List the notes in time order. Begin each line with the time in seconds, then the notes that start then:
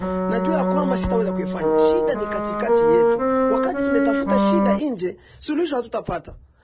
0.00 F#3
1.59 D#3
2.13 G#3
2.66 A#3
3.17 C4
3.72 C#4
4.25 G3